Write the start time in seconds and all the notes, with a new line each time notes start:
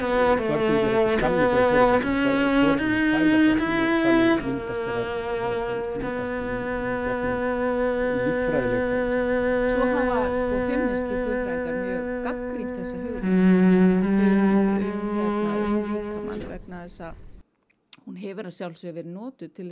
0.00 B3
0.38 A3
1.21 B3
2.02 C#4
2.77 D#4
3.58 E4
4.40 A#3
6.02 B3
13.22 F#3
14.01 G3
14.80 G#3